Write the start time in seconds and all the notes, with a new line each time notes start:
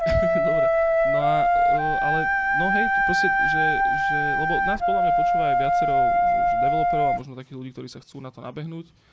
0.00 E5
1.19 F5
1.77 G5
4.79 F5